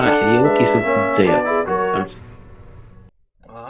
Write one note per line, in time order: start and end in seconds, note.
0.00 0.83 D4
0.00 0.42 D4
0.00 0.40 A4
0.00 0.41 F#5
0.40 0.84 G#3
0.40 0.82 B4
0.40 1.25 E5
0.82 1.25 A#3
0.82 1.24 C#4
0.82 1.23 C#5
1.24 1.66 B3
1.24 1.44 D4
1.24 1.44 F#4
1.24 1.67 D5
1.44 1.65 E4
1.44 1.66 G#4
1.65 2.09 F#3
1.65 2.07 F#4
1.65 2.08 A#4
1.65 2.09 C#5